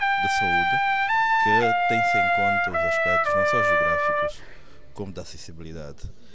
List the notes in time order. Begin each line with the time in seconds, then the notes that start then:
0.00 G5
1.08 A5
1.61 F5
2.72 E5
3.25 D5